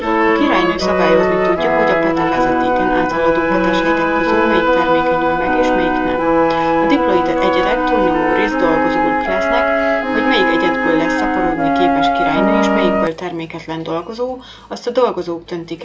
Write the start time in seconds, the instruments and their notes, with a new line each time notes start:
0.00 bassoon A3, clarinet E4, oboe A4, flute C#5
0.38 bassoon G#3, oboe C#5
0.78 bassoon F#3, clarinet F#4, oboe B4, flute D#5
1.17 oboe A4
1.54 bassoon E3, clarinet B3, oboe G#4, flute E5
1.98 clarinet E4
2.14 oboe A4, flute F#5
2.30 bassoon B2, oboe B4
2.71 clarinet D#4
3.08 bassoon E3, clarinet E4, flute G#5
3.49 bassoon F#3
3.83 bassoon G#3
4.24 bassoon A3
4.63 bassoon B3, flute F#5
5.41 bassoon B2, clarinet D#4
6.15 bassoon E3, clarinet E4, flute G#5
6.93 bassoon B3, flute F#5
7.35 oboe C#5
7.71 clarinet D#4, oboe B4
8.12 oboe A4
8.49 bassoon C4, oboe G#4, flute G#5
9.24 clarinet C#4, bassoon C#4, flute E5
10.01 bassoon C4, clarinet D#4, flute G#5
10.37 clarinet E4
10.78 clarinet D#4
11.16 flute F#5
11.55 clarinet C#4, bassoon C#4, flute F5
12.33 bassoon G3, oboe A#4, flute D#5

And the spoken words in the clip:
A királynő szabályozni tudja, hogy a pete vezetéken áthaladó petesejtek közül melyik termékenyül meg és melyik nem. A diploid egyedek túlnyomó rész dolgozók lesznek, hogy melyik egyedből lesz szaporodni képes királynő és melyikből terméketlen dolgozó, azt a dolgozók töntik